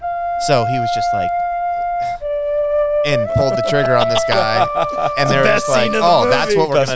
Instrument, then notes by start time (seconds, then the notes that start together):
flute
0.00 F5
2.20 D5
3.24 E5
4.33 D5